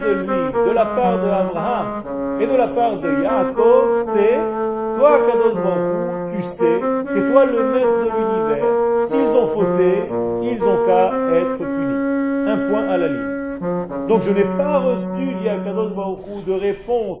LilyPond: \new Staff \with { instrumentName = "bassoon" } { \time 4/4 \tempo 4 = 119 cis'8 c'8 ais8 gis8 fis4 gis4 | cis2 cis'8 c'8 ais4 | a2 ais4 f4~ | f4 ais8 c'8 cis'4 c'8 ais8 |
a4 ais4 dis4 f4 | ais,4 ais4 c'4 cis'4~ | cis'2. f8 cis8 | fis1 | }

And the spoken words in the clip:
de lui, de la part de Abraham et de la part de Yaakov, c'est toi, Kadosh Baruch tu sais, c'est toi le maître de l'univers. S'ils ont fauté, ils ont qu'à être punis. Un point à la ligne. Donc je n'ai pas reçu de réponse